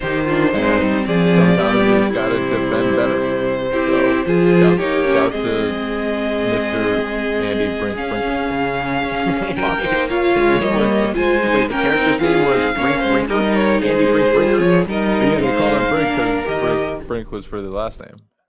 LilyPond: <<
  \new Staff \with { instrumentName = "violin" } { \time 4/4 \tempo 4 = 113 c''2 d''2 | c''1~ | c''4 cis''4 dis''2~ | dis''2. f''4~ |
f''2 g''4 f''4 | dis''4 gis''4 g''4 f''4~ | f''4 dis''8 cis''8 c''4. cis''8 | dis''4 f''2 dis''4 | }
  \new Staff \with { instrumentName = "violin" } { \time 4/4 g'8 f'8 dis'4 gis'4 g'4 | e'2. g'4 | gis'4 g'4 gis'2~ | gis'1~ |
gis'2 ais'8 c''8 cis''4~ | cis''4 c''4 ais'4 gis'4 | cis''8 c''8 ais'4 gis'2 | ais'4 c''4 ais'2 | }
  \new Staff \with { instrumentName = "viola" } { \time 4/4 dis'8 d'8 c'2 b4 | g2. e'4 | f'4 dis'8 cis'8 c'2~ | c'2. cis'4~ |
cis'2~ cis'8 dis'8 f'4 | ais4 f'8 dis'8 cis'8 dis'8 f'8 dis'8 | cis'4 dis'2 f'4 | dis'2 d'4 g'4 | }
  \new Staff \with { instrumentName = "cello" } { \time 4/4 dis4 gis8 g8 f4 g4 | c2. c'4 | f4 ais4 gis2~ | gis2. cis'4 |
cis4 cis'4 ais4. gis8 | g4 gis4 ais8 c'8 cis'8 c'8 | ais8 gis8 g4 gis4 g8 f8 | g4 gis4 ais4 dis4 | }
>>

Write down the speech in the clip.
And sometimes you just got to defend better. So shouts shouts to Mister Andy Brink Brinker. Andy, his name was wait, the character's name was Brink Brinker, Andy Brink Brinker. Yeah, they called him Brink because Brink Brink was for the last name.